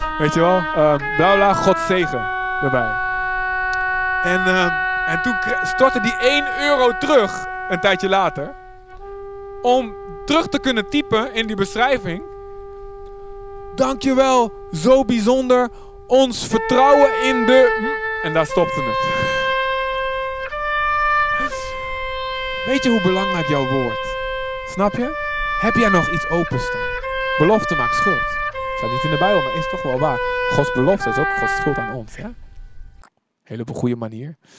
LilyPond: \new Staff \with { instrumentName = "oboe" } { \time 4/4 \tempo 4 = 60 dis'4 gis'8 e'8 fis'2~ | fis'1~ | fis'4 g'2.~ | g'1~ |
g'8 a'2 c''4.~ | c''8 d''4 c''2~ c''8~ | c''4 d''4. b'8 c''8 d''8~ | d''8 c''4. b'4 g'4 | }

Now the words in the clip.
Weet je wel? Um, bla bla, God zegen erbij. En, um, en toen stortte die 1 euro terug, een tijdje later. Om terug te kunnen typen in die beschrijving. Dankjewel, zo bijzonder. Ons vertrouwen in de... En daar stopte het. Weet je hoe belangrijk jouw woord? Snap je? Heb jij nog iets openstaan? Belofte maakt schuld. Staat niet in de Bijbel, maar is toch wel waar. Gods belofte is ook Gods schuld aan ons. Hè? Hele op een goede manier.